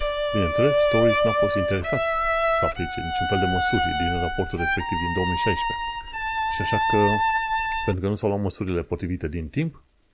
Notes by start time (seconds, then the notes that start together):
0.00 D5
1.83 E5
2.75 F#5
4.57 G5
4.79 A#5
6.13 A5